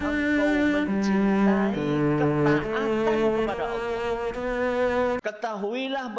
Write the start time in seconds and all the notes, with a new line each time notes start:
0.00 D4
0.87 G3
1.74 D3
2.62 A3
3.48 A#3
4.34 B3